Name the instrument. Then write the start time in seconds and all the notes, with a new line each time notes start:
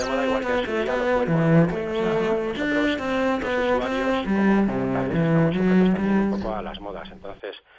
cello
0.00 C4
0.43 B3
0.66 A3
0.86 B3
1.27 E3
1.70 A3
2.56 D4
2.98 C4
3.42 B3
3.82 C4
4.26 G3
4.67 C3
5.13 E3
5.53 F#3
5.97 G3